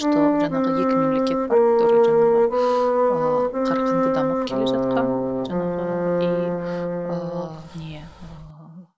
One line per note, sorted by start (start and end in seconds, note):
0.00 0.49 D4
0.49 1.49 C4
1.49 2.49 A#3
2.49 3.49 B3
3.52 4.48 C4
4.48 5.48 C3
5.49 7.49 F3